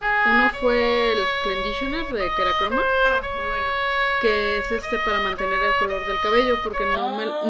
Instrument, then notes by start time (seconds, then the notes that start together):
oboe
0.01 G#4
0.53 C#5
2.18 D#5
2.70 C5
3.22 C#5
4.81 D#5
5.37 C#5
5.88 D#5
6.72 C#5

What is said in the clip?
Uno fue el Conditioner de Kerachroma, Ah, muy bueno. que es este para mantener el color del cabello, porque no, me- Ah.